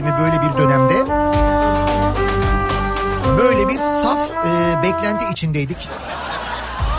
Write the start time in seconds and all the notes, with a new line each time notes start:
0.00 E4
0.53 C4
1.07 D4
2.16 G4
3.21 C4
3.75 D4
4.29 E4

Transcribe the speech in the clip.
mi böyle bir dönemde? Böyle bir saf e, beklenti içindeydik.